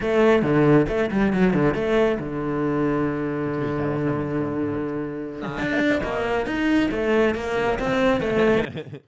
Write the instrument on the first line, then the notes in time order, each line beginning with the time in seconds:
cello
0.01 A3
0.42 D3
0.88 A3
1.11 G3
1.32 F#3
1.53 D3
1.74 A3
2.19 D3
5.58 D4
6.03 A#3
6.46 D#4
6.91 A3
7.35 A#3
7.79 C4
8.20 A3